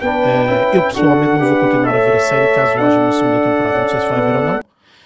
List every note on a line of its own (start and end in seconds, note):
0.00 0.47 B3
0.00 0.46 D4
0.00 0.93 B4
0.00 0.92 G5
0.46 0.94 C#4
0.46 0.92 E4
0.93 1.87 D4
0.93 1.39 F#4
0.93 1.40 A4
0.93 1.86 F#5
1.39 1.83 G4
1.39 1.87 B4
1.83 2.78 A3
1.83 4.60 A4
1.83 2.79 C#5
1.83 2.77 E5
2.77 3.71 D4
2.77 4.62 D5
2.77 4.62 F#5
3.71 4.14 C#4
4.14 4.60 B3